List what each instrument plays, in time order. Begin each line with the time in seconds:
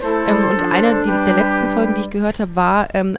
0.00 bassoon A3, clarinet E4, oboe A4, flute C5
0.26 bassoon G3
0.53 bassoon F3, clarinet D4
0.80 bassoon D3
1.05 bassoon G3, oboe G4, flute B4